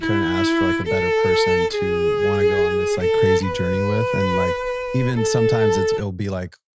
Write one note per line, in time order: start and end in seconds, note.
0.01 0.85 E4
0.85 1.71 A4
1.71 2.99 G#4
3.00 3.42 A4
3.42 5.13 B4
5.16 6.00 A4